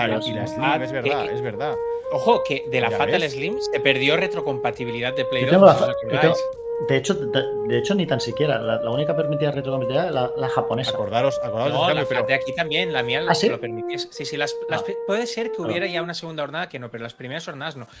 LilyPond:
\new Staff \with { instrumentName = "horn" } { \time 4/4 \tempo 4 = 119 dis'2 gis'4 ais'4 | c''4 ais'4. gis'4.~ | gis'4. ais'8 c''4 cis''4 | c''4 ais'4 gis'2 |
ais'8 c''8 d''2 c''4 | ais'4. c''8 d''4 c''4~ | c''4 ais'2 f'4 | ais'2~ ais'8 a'8 f'4 | }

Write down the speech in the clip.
y la, Slim, es verdad, es verdad. Ojo, que de la FAT al Slim se perdió retrocompatibilidad de Play 2. De hecho, de, hecho, ni tan siquiera. La, única permitida retrocompatibilidad es la, japonesa. Acordaros, acordaros no, la pero... de aquí también, la mía ¿Ah, lo permitía. Sí, sí, las, ah. puede ser que hubiera ya una segunda jornada que no, pero las primeras jornadas no.